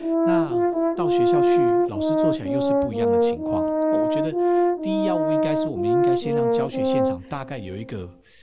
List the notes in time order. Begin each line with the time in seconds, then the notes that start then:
0.00 E4
0.49 F4
0.72 E4
0.95 F4
1.91 D#4
2.42 C#4
2.90 A#3
3.36 D#4
4.31 F4
4.76 D#4
5.74 F4
6.21 A#3
6.71 C4